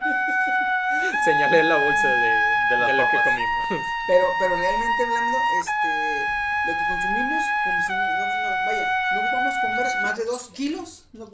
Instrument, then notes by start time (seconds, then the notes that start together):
trumpet
0.00 F#5
1.12 G#5
3.37 A#5
5.66 G#5
7.89 F#5